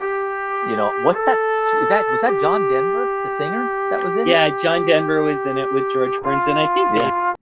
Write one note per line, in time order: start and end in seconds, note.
0.00 1.13 G4
1.14 2.26 A4
2.26 6.22 G4
6.24 7.35 F4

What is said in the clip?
you know what's that? Is that was that John Denver, the singer that was in it? yeah john denver was in it with george burns and i think Yeah.